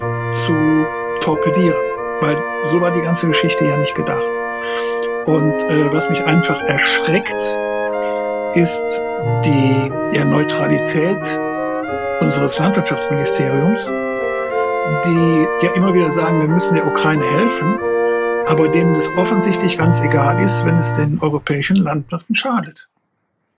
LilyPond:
<<
  \new Staff \with { instrumentName = "trumpet" } { \time 4/4 \tempo 4 = 91 d''2 c''4 d''4~ | d''4 c''4 d''2 | dis''4 f''4 g''4 gis''4 | f''2. dis''4~ |
dis''2 f''4 g''4~ | g''4 e''4 f''4 d''4 | c''4 ais'4 c''4 d''4 | c''2 ais'2 | }
  \new Staff \with { instrumentName = "horn" } { \time 4/4 ais'2 c''4 ais'4~ | ais'4 c''4 ais'2 | gis'2 ais'4 c''4~ | c''4 ais'4. gis'8 fis'4~ |
fis'4 ais'8 c''8 cis''2~ | cis''4 c''2 ais'4 | a'4 g'4 f'2 | g'4 f'2. | }
  \new Staff \with { instrumentName = "trombone" } { \time 4/4 f'1~ | f'1 | dis'4 cis'2 dis'4~ | dis'2 d'4 dis'4~ |
dis'4 fis'4 gis'4 ais'4~ | ais'4 g'4 f'2~ | f'8 dis'8 d'4 c'4 ais4~ | ais4 a4 d'2 | }
  \new Staff \with { instrumentName = "tuba" } { \time 4/4 ais,4 ais4 a4 ais4~ | ais4 a4 ais2 | c'4 cis'4 ais4 gis4~ | gis4 ais4 ais,4 dis4~ |
dis4 dis'4 cis'8 b8 ais4 | g4 c'8 ais8 a4 ais4 | f4 g4 a4 ais4 | dis4 f4 ais,2 | }
>>